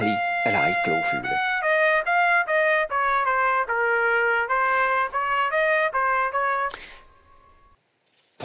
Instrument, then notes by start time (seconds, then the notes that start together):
trumpet
0.00 F5
1.23 F#5
1.62 D#5
2.05 F5
2.47 D#5
2.90 C#5
3.25 C5
3.68 A#4
4.48 C5
5.12 C#5
5.50 D#5
5.93 C5
6.32 C#5